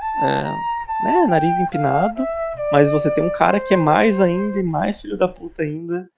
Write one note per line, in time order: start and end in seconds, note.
0.00 0.42 A5
0.43 0.85 A#5
0.87 1.28 A5
1.28 1.70 G5
1.72 2.14 F5
2.14 2.56 E5
2.56 3.40 D5
3.40 4.67 C5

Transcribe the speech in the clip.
é, né, nariz empinado, mas você tem um cara que é mais ainda e mais filho da puta ainda.